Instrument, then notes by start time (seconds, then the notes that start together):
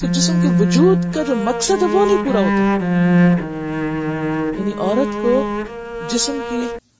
cello
0.00 F3
1.12 A#3
1.67 G#3
2.28 G3
2.80 F3
3.40 D#3
4.55 G#3
5.66 A#3